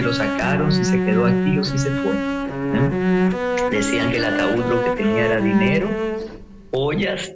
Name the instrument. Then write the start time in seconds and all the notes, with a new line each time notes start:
cello
0.00 C#4
0.41 F#3
1.67 C#4
2.49 C#3
2.90 F#3
3.31 B3
3.72 C#4
4.16 D4
4.57 B3
4.97 A3
5.38 G3
5.84 A3